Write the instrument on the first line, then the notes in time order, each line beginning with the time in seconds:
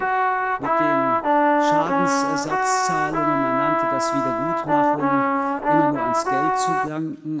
trombone
0.00 F#4
0.65 E4
1.23 D4
1.86 C#4
2.49 F#4
3.13 E4
4.67 D4
4.99 C#4
5.62 D4
5.94 E4
6.25 F#4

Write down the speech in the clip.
mit den Schadensersatzzahlungen, man nannte das Wiedergutmachung, immer nur ans Geld zu gelangen,